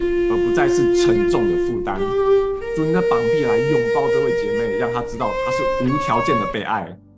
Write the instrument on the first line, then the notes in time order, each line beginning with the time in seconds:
viola
0.00 F4
1.96 G4
2.61 A#4
5.20 C5
5.88 C#5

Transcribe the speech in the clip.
而不再是沉重的负担。主，你的膀臂来拥抱这位姐妹，让她知道她是无条件的被爱，